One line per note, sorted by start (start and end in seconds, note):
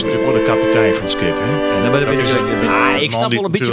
0.00 1.00 A3
0.00 1.00 E4
0.00 1.01 A4
0.00 1.01 C5
1.01 2.01 B3
1.01 2.01 D4
1.01 2.98 G4
1.01 2.01 D5
2.01 2.50 C4
2.01 2.98 E5
2.50 2.98 B3
2.50 2.98 D4